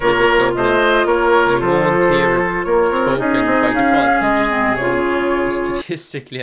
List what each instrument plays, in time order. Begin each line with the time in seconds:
0.00 bassoon A#3, clarinet F4, oboe A#4, flute C#5
0.54 bassoon A3, oboe C5, flute D#5
1.05 bassoon A#3, oboe A#4, flute C#5
1.60 bassoon F3, oboe A4, flute C5
2.63 bassoon A#3, oboe A#4, flute C#5
2.91 bassoon C4
3.17 bassoon C#4, clarinet D#4, oboe G#4, flute D#5
3.46 bassoon C4
3.72 bassoon C#4, flute F5
3.96 clarinet C#4
4.20 bassoon G#3, flute D#5
4.50 clarinet C4
4.75 bassoon C#3, clarinet F4, flute C#5